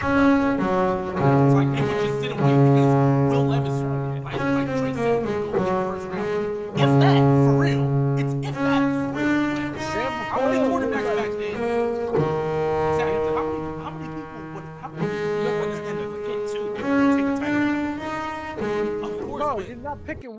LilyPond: \new Staff \with { instrumentName = "double bass" } { \time 4/4 \tempo 4 = 100 cis'4 fis4 cis4 gis4 | cis2.~ cis16 cis'8 c'16~ | c'16 ais8 gis8 fis4 gis4 cis8.~ | cis2~ cis16 cis'4 d'8.~ |
d'16 dis'4 c'4 gis4 ais8.~ | ais16 dis2.~ dis8.~ | dis4 gis2. | cis'4 d'4 dis'4 gis4 | }